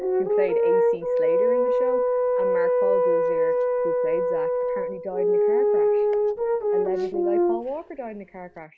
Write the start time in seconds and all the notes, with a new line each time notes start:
0.00 F#4
0.25 G#4
0.48 A#4
1.01 B4
5.11 G#4
6.37 A#4
6.61 G#4
6.85 F#4
7.12 F4